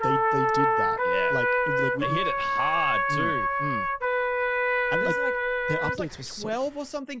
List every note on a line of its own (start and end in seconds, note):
0.00 0.97 A4
0.97 1.97 B4
2.00 4.00 C#5
4.00 6.00 B4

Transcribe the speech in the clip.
they they did that. Yeah. Like it, like we They hit it hard too. Mm. And There's like like their There's updates like was so 12 or something